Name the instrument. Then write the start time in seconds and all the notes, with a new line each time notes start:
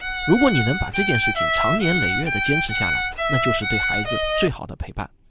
violin
0.00 F#5
0.93 G5
1.35 E5
1.80 F#5
2.25 G5
2.67 F#5
3.17 E5
3.61 F#5
4.05 D#5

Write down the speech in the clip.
如果你能把这件事情长年累月的坚持下来，那就是对孩子最好的陪伴。